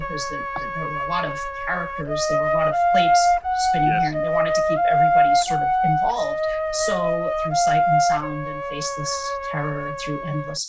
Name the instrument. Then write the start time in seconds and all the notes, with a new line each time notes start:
flute
0.00 C#5
2.06 D#5
2.71 F5
3.42 F#5
4.11 D#5
4.75 F5
5.44 F#5
6.15 D#5
7.50 F5
8.21 C#5